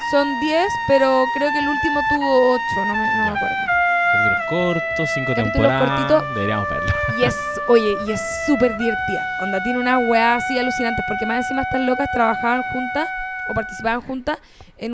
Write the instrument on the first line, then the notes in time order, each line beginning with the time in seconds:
trumpet
0.00 A#5
1.45 A5
2.21 A#5
2.93 A5
3.34 G5
3.67 F5
4.39 E5
5.88 D5
8.06 E5
8.78 F#5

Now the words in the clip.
Son 10, pero creo que el último tuvo 8, no me, no me acuerdo. Capítulos cortos, cinco Capítulos temporadas. cortitos. Deberíamos verla. Y es, oye, y es súper divertida. Onda, tiene una weá así alucinantes, porque más encima estas locas trabajaban juntas o participaban juntas en